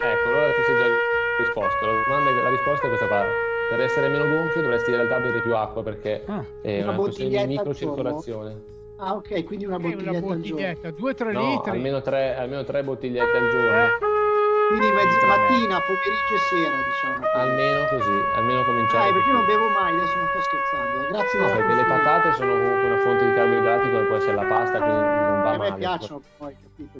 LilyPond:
\new Staff \with { instrumentName = "trumpet" } { \time 4/4 \tempo 4 = 75 ais'2 cis''4. b'8 | ais'2. gis'4~ | gis'1~ | gis'1~ |
gis'8 ais'4 gis'4 c''4 cis''8~ | cis''4. dis''4 cis''4.~ | cis''2~ cis''8 b'8 a'4 | g'2~ g'8 fis'8 d'4 | }